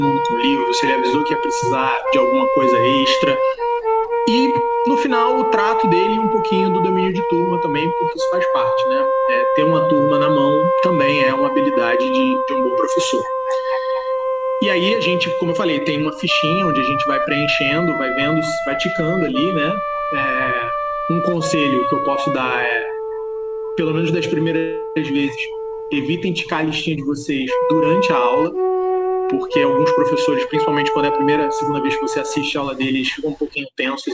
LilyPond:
\new Staff \with { instrumentName = "saxophone" } { \time 4/4 \tempo 4 = 59 ais'2 c''4. ais'16 a'16 | ais'4 a'2 ais'4 | c''1~ | c''1 |
d''4 e''2 d''4~ | d''4 cis''4 a'2~ | a'2. b'4 | fis'4 b'4 a'2 | }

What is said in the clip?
mundo com o livro, se ele avisou que ia precisar de alguma coisa extra. E, no final, o trato dele e um pouquinho do domínio de turma também, porque isso faz parte. Né? É, ter uma turma na mão também é uma habilidade de, de um bom professor. E aí a gente, como eu falei, tem uma fichinha onde a gente vai preenchendo, vai vendo, vai ticando ali, né? É, um conselho que eu posso dar é, pelo menos das primeiras vezes, evitem ticar a listinha de vocês durante a aula, porque alguns professores, principalmente quando é a primeira, segunda vez que você assiste a aula deles, ficam um pouquinho tensos.